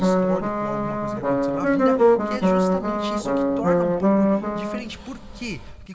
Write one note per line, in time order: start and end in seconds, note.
0.00 0.40 F#3
0.40 1.20 G#3
1.21 1.61 C#3
1.61 1.78 C#4
1.78 1.98 C4
1.98 2.17 A#3
2.17 2.37 G#3
2.41 2.81 F#3
2.81 3.21 G#3
3.24 3.63 C#3
3.63 4.01 F3
4.01 4.40 G3
4.40 4.81 G#3